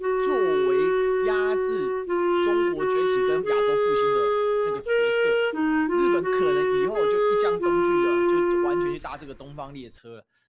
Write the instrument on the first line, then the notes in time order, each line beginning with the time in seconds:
clarinet
0.00 F#4
2.06 F4
2.76 F#4
3.42 G#4
4.85 A#4
5.53 D#4
5.88 F4
6.21 F#4
6.91 G#4
7.59 F4